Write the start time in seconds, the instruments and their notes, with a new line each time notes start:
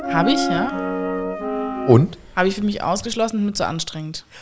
0.00 bassoon C#4, clarinet C#4, horn F4, flute F5
0.67 bassoon F#3, flute D#5
0.74 horn A#4
1.37 bassoon G#3, clarinet C4, horn G#4
1.72 horn F#4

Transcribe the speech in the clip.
Ja, Habe ich, ja. Und? Habe ich für mich ausgeschlossen, mit so anstrengend.